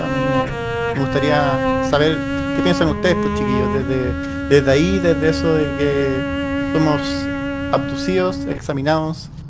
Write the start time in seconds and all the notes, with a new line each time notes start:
0.00 C4
0.48 A#3
0.97 C4
1.94 C#4
2.87 G#3
3.80 C#4